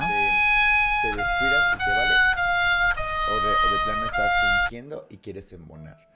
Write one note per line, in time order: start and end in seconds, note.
0.00 1.17 G#5
1.17 1.75 F5
1.79 2.36 F#5
2.36 2.94 F5
2.96 4.12 D#5
4.12 4.69 F5